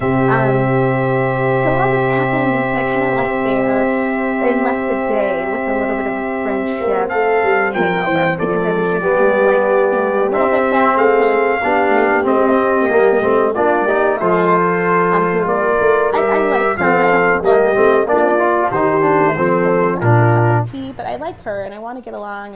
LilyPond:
<<
  \new Staff \with { instrumentName = "trumpet" } { \time 4/4 \tempo 4 = 93 e''1~ | e''1~ | e''2. f''4 | g''4 d''2. |
e''4 f''2 dis''4~ | dis''4 d''4 c''2 | d''4 e''4 f''4 dis''4 | d''4 c''2 ais'4 | }
  \new Staff \with { instrumentName = "horn" } { \time 4/4 g'1~ | g'1~ | g'2. a'4 | ais'8 c''8 a'4 g'2~ |
g'4 gis'4 g'2~ | g'4 f'8 g'8 a'2 | ais'2 a'4 g'4 | f'4 g'4 a'4 f'4 | }
  \new Staff \with { instrumentName = "trombone" } { \time 4/4 c'1~ | c'1~ | c'1~ | c'2 b2 |
c'2 d'4 c'4 | ais8 c'8 d'8 dis'8 f'2~ | f'4 g'4 c'4 ais8 c'8 | d'8 f'8 dis'8 d'8 c'4 d'4 | }
  \new Staff \with { instrumentName = "tuba" } { \time 4/4 c1~ | c4 c'2.~ | c'2~ c'8 ais8 a8 g8 | f8 e8 f4 g2 |
c'4 a4 b4 c'4 | g8 a8 ais4 f2 | ais8 a8 g4 f4 g8 a8 | ais4 dis4 f4 ais,4 | }
>>